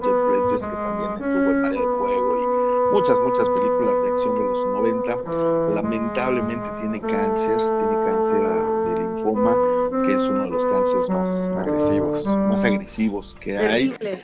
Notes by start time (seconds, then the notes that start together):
0.00 B3
0.60 G#3
1.19 C#4
1.74 B3
5.25 E3
5.82 G#3
7.01 A3
9.33 B3
9.89 C4
10.49 B3
11.07 F#3
11.63 D3
12.23 G3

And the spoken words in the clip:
Jeff Bridges, que también estuvo en Marea de Fuego y muchas, muchas películas de acción de los 90. Lamentablemente tiene cáncer, tiene cáncer Ah. de linfoma. Que es uno de los cánceres más, más Agresivos. más agresivos que hay.